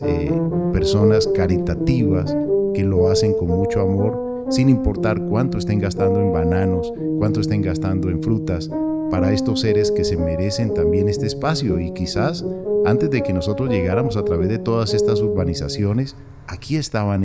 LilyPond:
\new Staff \with { instrumentName = "tuba" } { \time 4/4 \tempo 4 = 121 d8 e8 f8 g8 a8 g8 f8 e8 | d8 d'8 g4 a4 ais4 | b4 c'4 f2 | ais2 dis2~ |
dis4. dis'4 c'4 gis8~ | gis8 cis'4 gis4 cis4 fis8~ | fis8 f8 fis8 gis4 cis'4 b8 | ais8 gis8 fis4 gis4 cis4 | }